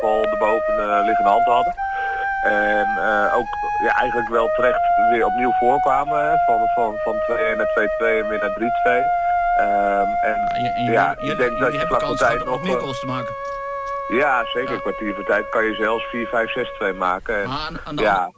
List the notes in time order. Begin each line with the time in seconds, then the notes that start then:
0.00 D#5
0.88 F5
1.76 G5
3.43 G#5
4.31 D#5
4.73 F5
5.17 F#5
6.04 F5
6.88 D#5
8.59 F5
11.15 D#5
12.44 C#5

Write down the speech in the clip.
wel de bovenliggende hand hadden. En uh, ook ja, eigenlijk wel terecht weer opnieuw voorkwamen. Van, van, van 2-1 naar 2-2 en weer naar 3-2. Ehm, en Ja, je- en ja, jullie, dat jullie je kans tijd gehad om nog meer eh, goals te maken. Ja, zeker. Ja. Kwartier voor tijd kan je zelfs 4, 5, 6, 2 maken. En, Maar aan, aan, de, ja, andere-